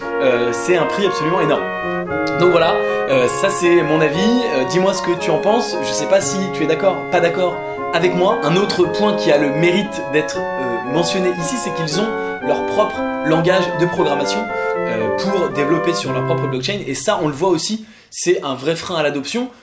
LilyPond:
<<
  \new Staff \with { instrumentName = "trumpet" } { \time 4/4 \tempo 4 = 116 ais'4. c''8 cis''4 dis''4 | f''4 dis''4 cis''4 gis''4 | ais''2 gis''4. fis''8 | f''1 |
g''4 gis''2. | a''4 gis''2 fis''4 | g''2 a''4 g''8 f''8~ | f''8 e''8 d''8 c''8 d''4 c''4 | }
  \new Staff \with { instrumentName = "horn" } { \time 4/4 f'2 ais'4. c''8 | cis''4 c''4 gis'4 cis''4~ | cis''2. c''4 | gis'1 |
ais'4 c''2 cis''4~ | cis''4 d''4 cis''8 b'8 a'4 | g'4 c''2 b'4 | c''2 b'4 g'4 | }
  \new Staff \with { instrumentName = "trombone" } { \time 4/4 cis'4. dis'8 f'4 fis'4 | gis'4. fis'8 f'2 | fis'4. f'8 dis'8 cis'8 dis'4 | cis'2~ cis'8 dis'8 f'8 dis'8 |
cis'4 dis'2 e'4 | fis'2 f'4 cis'4 | d'4 e'4 f'8 e'8 d'4 | a'4 d'8 e'8 f'4 e'4 | }
  \new Staff \with { instrumentName = "tuba" } { \time 4/4 ais2~ ais8 gis8 fis8 f8 | dis8 cis8 gis4 cis4 cis'4 | ais4 fis4 gis2 | cis2. cis'8 c'8 |
ais4 gis2 cis'4 | fis4 b4 cis'4 fis4 | b4 c'4 f4 g4 | a8 f8 g2 c4 | }
>>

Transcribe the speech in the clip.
euh, c'est un prix absolument énorme. Donc voilà, euh, ça c'est mon avis. Euh, dis-moi ce que tu en penses. Je sais pas si tu es d'accord, pas d'accord avec moi. Un autre point qui a le mérite d'être mentionné ici, c'est qu'ils ont leur propre langage de programmation euh, pour développer sur leur propre blockchain. Et ça, on le voit aussi, c'est un vrai frein à l'adoption.